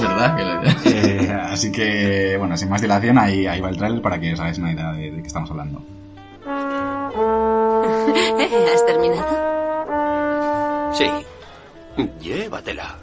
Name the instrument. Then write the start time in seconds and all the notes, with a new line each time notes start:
trombone
0.00 E4
0.65 D4
6.44 C#4
7.14 A3
8.49 A#3
9.18 D#4
9.87 D4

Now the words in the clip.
verdad que lo eh, Así que bueno, sin más dilación, ahí, ahí va el tráiler para que os hagáis una idea de, de qué estamos hablando. ¿Has terminado? Sí. Llévatela.